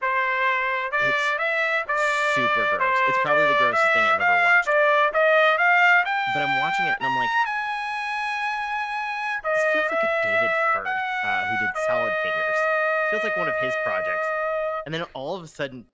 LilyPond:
\new Staff \with { instrumentName = "trumpet" } { \time 4/4 \tempo 4 = 129 c''2 d''4 e''4 | d''2 c''4 d''4 | e''4 f''4 d''4 dis''4 | f''4 g''2 ais''4 |
gis''1~ | gis''16 dis''4 e''2 fis''8.~ | fis''4~ fis''16 dis''2~ dis''8.~ | dis''1 | }